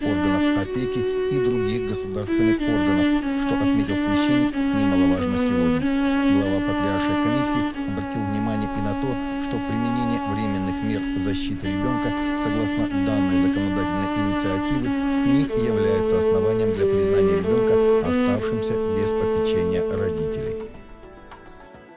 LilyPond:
\new Staff \with { instrumentName = "viola" } { \time 4/4 \tempo 4 = 93 d'4 fis'2~ fis'8 e'8 | d'4 cis'4 d'4 cis'4 | b4 cis'4 d'2 | cis'1~ |
cis'2 d'2 | cis'4 d'2 cis'4 | a2 g4 a4 | b8 a2.~ a8 | }